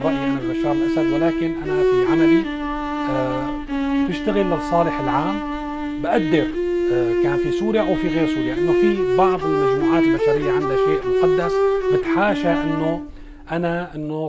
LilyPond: \new Staff \with { instrumentName = "viola" } { \time 4/4 \tempo 4 = 147 cis'4 e'2. | fis'4 e'4 d'2~ | d'4 cis'4 d'2~ | d'2. dis'4 |
f'2. dis'4~ | dis'4 f'4 fis'4 g'4 | e'4 a'8 fis'8 g'4 fis'4 | g'4 fis'8 e'8 d'2 | }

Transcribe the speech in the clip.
رأيي أنا ببشار الأسد ولكن أنا في عملي أه بشتغل للصالح العام بقدر أه كان في سوريا أو في غير سوريا إنه في بعض المجموعات البشرية عندها شيء مقدس بتحاشى إنه أنا إنه